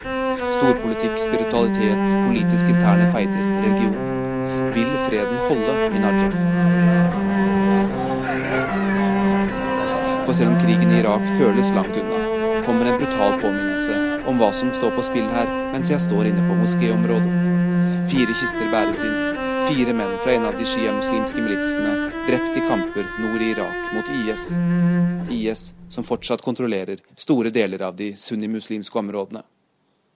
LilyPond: \new Staff \with { instrumentName = "cello" } { \time 4/4 \tempo 4 = 76 c'8 b8 a4 g4 f4 | g4 c4 c'8 b8 a8 g8 | f4 g4 c4 g4 | c'4 f4 g4 a4 |
b8 c'8 d'4 c'2 | f2. f'8 e'8 | d'8 c'8 ais4 c'4 d'4 | e'4 f'2 f4 | }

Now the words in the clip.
Storpolitikk, spiritualitet, politisk interne feider, religion. Vil freden holde i Najaf? For selv om krigen i Irak føles langt unna, kommer en brutal påminnelse om hva som står på spill her mens jeg står inne på moskéområdet. Fire kister bæres inn. Fire menn fra en av de sjiamuslimske militsene drept i kamper nord i Irak mot IS. IS som fortsatt kontrollerer store deler av de sunnimuslimske områdene.